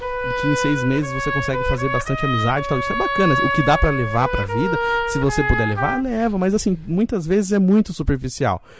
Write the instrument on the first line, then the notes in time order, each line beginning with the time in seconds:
oboe
0.00 B4
1.02 C#5
1.52 B4
1.77 C#5
2.05 D#5
2.55 C#5
4.20 B4
4.48 A#4
5.27 G#4
5.75 G4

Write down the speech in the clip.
e que em seis meses você consegue fazer bastante amizade e tal. Isso é bacana. O que dá para levar pra vida, se você puder levar, leva. Mas assim, muitas vezes é muito superficial.